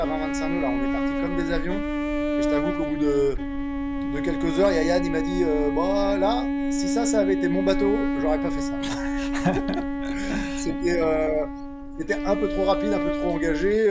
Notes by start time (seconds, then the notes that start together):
0.02 C#4
1.67 D4
3.37 C#4
12.07 D4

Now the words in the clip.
à 20-25 nœuds, là on est parti comme des avions. Et je t'avoue qu'au bout de, quelques heures, Yann il m'a dit, euh, bah là, si ça, ça avait été mon bateau, j'aurais pas fait ça. C'était, euh, c'était un peu trop rapide, un peu trop engagé.